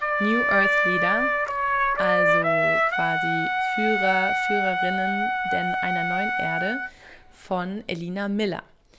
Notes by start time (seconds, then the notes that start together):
0.00 D5
1.47 C#5
1.96 D5
2.43 E5
2.91 F#5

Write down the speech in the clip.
New Earth Leader, also quasi Führer, Führerinnen denn einer neuen Erde von Elina Miller.